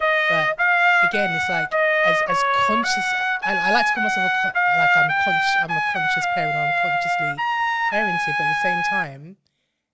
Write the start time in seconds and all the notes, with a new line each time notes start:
0.00 D#5
0.57 F5
1.12 F#5
1.71 D#5
2.27 C#5
2.83 F#5
3.41 G#5
3.95 F#5
4.54 F5
5.08 G5
5.68 G#5
5.95 F#5
6.22 F5
7.37 A#5
7.91 G#5